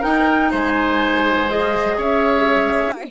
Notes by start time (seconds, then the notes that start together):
0.00 D#4 A#4 G5
0.51 G#3 C5 G#5
1.49 G#4 D#5
1.97 C#4 C#5 E5